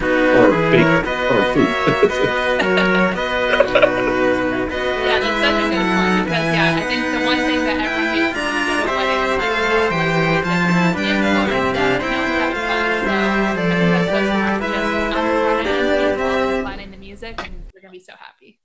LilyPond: <<
  \new Staff \with { instrumentName = "violin" } { \time 4/4 \tempo 4 = 115 b'4. cis''8 dis''4 e''4 | dis''4 cis''4 dis''4 b'4~ | b'4 dis''4 e''4 fis''4 | gis''4 fis''2 g''4 |
ais''4 e''4 f''4 g''4 | a''4 g''8 f''8 e''8 f''8 g''4 | f''4 e''4 d''2 | e''4 c''4 d''4 e''4 | }
  \new Staff \with { instrumentName = "trumpet" } { \time 4/4 fis'4 gis'8 ais'8 b'4 cis''4 | b'4 ais'4 b'4 fis'4~ | fis'4 b'2 a'4 | b'1 |
d''4 c''2.~ | c''4 b'4 g'4 c''4~ | c''2. b'8 a'8 | b'4 a'4 g'2 | }
  \new Staff \with { instrumentName = "cello" } { \time 4/4 dis'4 e'4 fis'2~ | fis'2. dis'4~ | dis'4 fis'4 e'4. dis'8 | e'4 dis'2 e'4 |
f'4 g'4 a'4 g'4 | f'8 e'8 d'4 c'8 d'8 e'4 | f'4 g'4 a'4 g'4 | e'2 d'4 c'4 | }
  \new Staff \with { instrumentName = "cello" } { \time 4/4 b4 e4 b4 ais4 | b4 fis4 b4 b,4~ | b,4 b8 a8 gis4 fis4 | e4 b2 e'4 |
d'4 c'4 a4 e4 | f4 g4 c4 c'8 b8 | a4 g4 f4 g4 | gis4 a4 b4 c'4 | }
>>